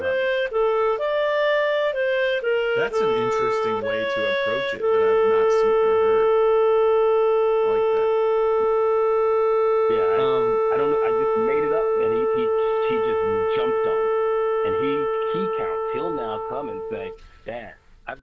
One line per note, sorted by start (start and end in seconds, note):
0.00 0.48 C5
0.51 0.98 A4
0.98 1.93 D5
1.93 2.41 C5
2.42 2.89 A#4
2.90 3.81 A4
3.81 4.77 C#5
4.79 17.17 A4